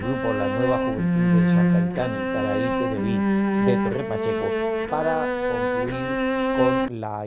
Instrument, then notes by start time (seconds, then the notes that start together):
cello
0.01 C4
0.97 F3
1.99 C4
2.96 G3
3.92 A3
4.88 B3
5.91 C4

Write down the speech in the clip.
grupo La Nueva Juventud de San Cayetano y Tararique de Vi de Torre Pacheco para concluir con la